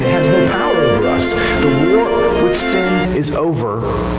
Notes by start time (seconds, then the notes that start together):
0.00 A3 C4 F4 C5
0.48 A#3 D5
1.02 A3 C4 F5
1.30 A#3
1.54 C4
2.03 A#3 D5
2.32 D#5
2.57 A3 C4 F5
2.83 A#3 D4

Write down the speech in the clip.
It has no power over us. The war with sin is over